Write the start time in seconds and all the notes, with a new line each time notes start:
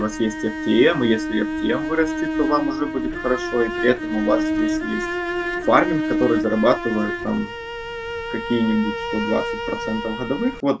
0.00 D#4
3.13 F4
3.97 D#4
4.80 F4
5.61 D#4
6.44 F4
7.27 A#4